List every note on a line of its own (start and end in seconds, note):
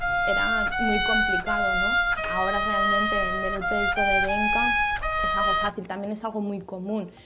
0.00 0.70 F5
0.70 1.42 F#5
1.45 2.16 F5
2.16 3.59 D#5
3.60 3.95 F5
3.95 4.27 G5
4.27 4.99 G#5
5.02 5.70 D#5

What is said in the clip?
era muy complicado, ¿no? Ahora realmente vender el proyecto de Benca es algo fácil, también es algo muy común.